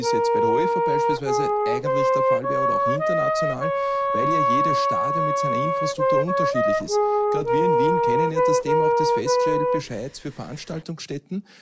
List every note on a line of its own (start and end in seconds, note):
0.00 1.19 A#4
1.21 1.80 G#4
1.82 2.40 C5
2.40 2.98 C#5
2.98 3.57 D#5
3.58 5.95 C#5
5.96 6.24 C5
6.24 6.52 C#5
6.52 6.82 D#5
6.87 7.43 G#4
7.43 8.32 A#4
8.33 8.62 B4
8.63 9.22 A#4
9.23 9.83 B4